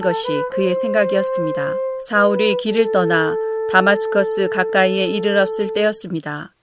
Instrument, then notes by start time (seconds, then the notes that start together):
horn
0.00 A4
0.23 B4
0.50 C5
2.14 B4
2.65 A4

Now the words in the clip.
것이 그의 생각이었습니다. 사울이 길을 떠나 다마스커스 가까이에 이르렀을 때였습니다.